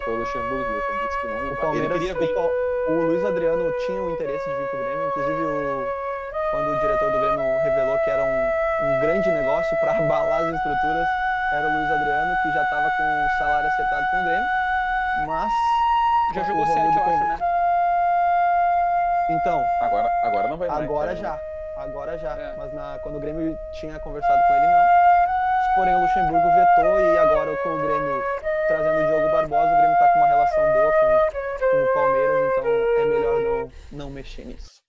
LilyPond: \new Staff \with { instrumentName = "flute" } { \time 4/4 \tempo 4 = 57 cis''2 b'2 | cis''2 dis''4 e''4~ | e''2 fis''2~ | fis''2~ fis''8 ais''4 gis''8~ |
gis''8 f''2. dis''8~ | dis''2. f''4 | fis''4 f''8 dis''8 cis''4 dis''4 | f''4 dis''8. cis''16 c''4 ais'4 | }